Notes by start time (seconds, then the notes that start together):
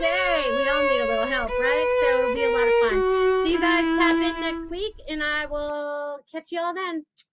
0.00 C#5
1.48 B4
2.35 A#4
2.90 F#4
3.52 E4